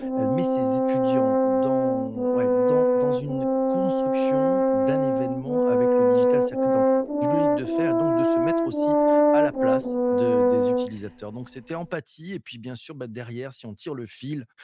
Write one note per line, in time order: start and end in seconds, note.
0.00 2.14 C4
2.14 3.23 B3
3.27 5.44 C4
5.44 6.51 B3
6.51 7.05 C4
7.08 7.62 D4
7.63 8.71 E4
8.71 9.53 D4
9.54 9.81 C4
9.83 10.92 B3